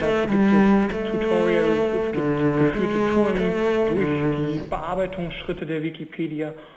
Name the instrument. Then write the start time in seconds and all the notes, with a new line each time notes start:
cello
0.00 A3
0.28 G3
0.92 A3
2.13 D3
2.73 G#3
3.38 A3
3.96 D3